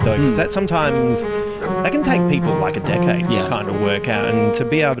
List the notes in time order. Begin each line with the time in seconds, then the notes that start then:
0.00 G#3
0.83 A#3
1.22 G#3
1.66 F#3
2.05 F3
2.45 D#3
2.88 F3
3.25 F#3
3.71 G#3
4.11 A#3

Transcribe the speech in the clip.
though, because hmm. that sometimes that can take people like a decade Yeah. to kind of work out, and to be able